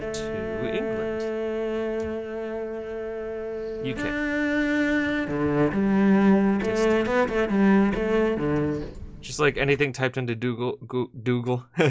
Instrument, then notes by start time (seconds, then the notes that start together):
cello
0.00 A3
3.96 D4
5.27 D3
5.72 G3
6.62 A3
7.06 B3
7.29 A3
7.48 G3
7.94 A3
8.37 D3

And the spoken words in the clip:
to England. UK. Distance. Just like anything typed into Google, Goo- Google,